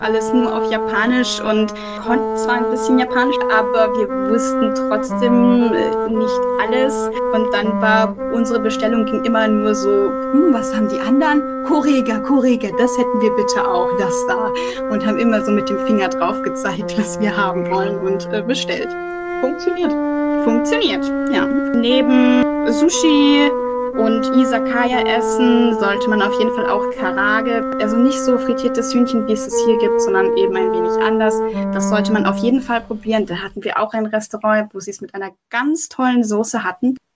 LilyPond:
\new Staff \with { instrumentName = "bassoon" } { \time 4/4 \tempo 4 = 59 a4 gis4 a4 b4 | c'4 g8 a8 b8 a8 b8 g8 | c'1~ | c'8 b2 c'4.~ |
c'8 f2 f'4 d'8~ | d'8 cis'4 d'4 b4 c'8~ | c'8 a4 b4 c'4.~ | c'4 ais4 a4 g4 | }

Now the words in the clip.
alles nur auf Japanisch und konnten zwar ein bisschen Japanisch, aber wir wussten trotzdem äh, nicht alles. Und dann war unsere Bestellung ging immer nur so, hm, was haben die anderen? Korega, Korega, das hätten wir bitte auch, das da. Und haben immer so mit dem Finger drauf gezeigt, was wir haben wollen und äh, bestellt. Funktioniert funktioniert. Ja. Neben Sushi und Isakaya essen sollte man auf jeden Fall auch Karage, also nicht so frittiertes Hühnchen, wie es es hier gibt, sondern eben ein wenig anders. Das sollte man auf jeden Fall probieren. Da hatten wir auch ein Restaurant, wo sie es mit einer ganz tollen Soße hatten